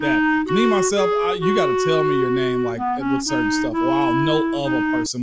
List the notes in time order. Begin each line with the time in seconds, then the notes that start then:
0.00 D#4
0.45 F#4
0.93 G#4
1.38 F#4
2.75 B3
2.98 C#4
3.26 D#4
3.70 E4
4.61 D#4